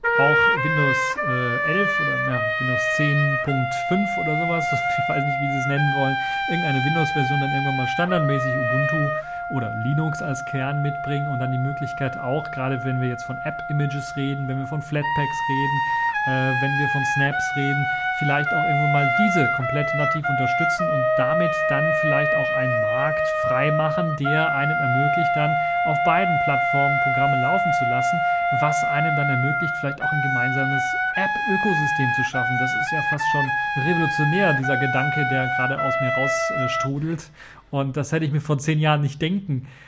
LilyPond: \new Staff \with { instrumentName = "trumpet" } { \time 4/4 \tempo 4 = 52 ais'8 c''8 d''4 dis''4 f''4~ | f''4 g''2 dis''4 | f''1~ | f''4 ais''4 gis''4 fis''4 |
f''4 e''8 f''8 dis''2~ | dis''4 f''2.~ | f''2 fis''4 gis''4 | fis''8 gis''16 a''16 gis''4 fis''4 e''4 | }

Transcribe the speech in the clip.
auch Windows äh, 11 oder ja, Windows 10.5 oder sowas, ich weiß nicht, wie sie es nennen wollen, irgendeine Windows-Version dann irgendwann mal standardmäßig Ubuntu oder Linux als Kern mitbringen und dann die Möglichkeit auch, gerade wenn wir jetzt von App-Images reden, wenn wir von Flatpaks reden, äh, wenn wir von Snaps reden, vielleicht auch irgendwann mal diese komplett nativ unterstützen und damit dann vielleicht auch einen Markt frei machen, der einem ermöglicht, dann auf beiden Plattformen Programme laufen zu lassen, was einem dann ermöglicht, vielleicht auch ein gemeinsames App-Ökosystem zu schaffen. Das ist ja fast schon revolutionär, dieser Gedanke, der gerade aus mir rausstrudelt. Und das hätte ich mir vor zehn Jahren nicht denken